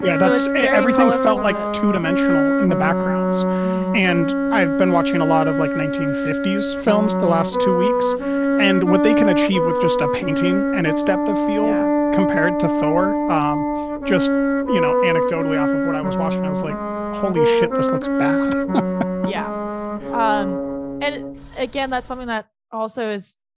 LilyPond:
\new Staff \with { instrumentName = "bassoon" } { \time 4/4 \tempo 4 = 90 cis'4 c'4 gis4 cis'4 | fis2 cis'2~ | cis'2~ cis'16 fis4 b8.~ | b16 cis'4 d'4 b4 cis'8.~ |
cis'16 d'2.~ d'8.~ | d'4 cis'4 b4 cis'4 | fis4 gis4 ais8 c'8 cis'4 | fis4 gis4 cis2 | }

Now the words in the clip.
Yeah, so that's everything felt like but- two dimensional in the Mhm. backgrounds. Mhm. And I've been watching a lot of like 1950s films the last two weeks. And what they can achieve with just a painting and its depth of field Yeah. compared to Thor, um, just, you know, anecdotally off of what I was watching, I was like, holy shit, this looks bad. yeah um and again that's something that also is